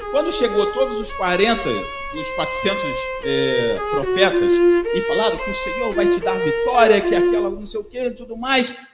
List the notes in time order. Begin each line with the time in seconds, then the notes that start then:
0.00 G#4
1.09 C#5
2.15 C5
3.22 A#4
3.76 G#4
4.02 F#4
4.31 F4
4.84 A#4
5.38 C5
5.93 F4
6.21 A#4
6.74 A4
7.01 F4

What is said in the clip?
Quando chegou todos os 40, os 400 é, profetas, e falaram que o Senhor vai te dar vitória, que aquela não sei o que e tudo mais,